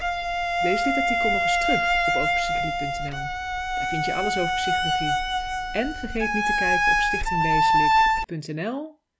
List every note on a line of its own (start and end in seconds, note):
0.00 3.10 F5
3.11 6.19 F#5
6.19 7.23 G#5
7.25 8.24 A5